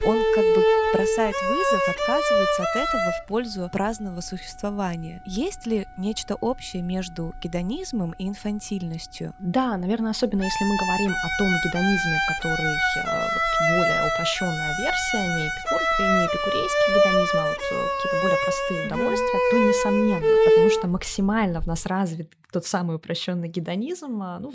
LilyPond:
\new Staff \with { instrumentName = "violin" } { \time 4/4 \tempo 4 = 92 a'2 cis''4 d''4 | e''4 fis''2.~ | fis''1~ | fis''1 |
a''4 fis''4 g''4 fis''4 | e''2 fis''2 | e''4 d''2 cis''4~ | cis''4 b'2 a'4 | }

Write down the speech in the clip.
Он как бы бросает вызов, отказывается от этого в пользу праздного существования. Есть ли нечто общее между гедонизмом и инфантильностью? Да, наверное, особенно если мы говорим о том гедонизме, который э, вот более упрощенная версия, не, эпикур, не эпикурейский гедонизм, а вот э, какие-то более простые удовольствия, mm-hmm. то несомненно, потому что максимально в нас развит тот самый упрощенный гедонизм э, ну, в